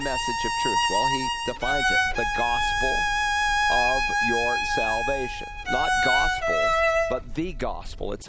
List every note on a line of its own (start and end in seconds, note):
0.00 1.57 A#5
1.61 2.13 F#5
2.15 5.65 G#5
5.65 6.41 F#5
6.41 7.20 E5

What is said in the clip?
message of truth? Well, he defines it the gospel of your salvation. Not gospel, but the gospel. It's